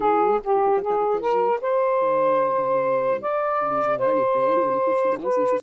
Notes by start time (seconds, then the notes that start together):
0.00 G#4
0.43 G4
0.81 G#4
1.20 A#4
1.61 C5
3.21 D5
3.98 C5
5.22 B4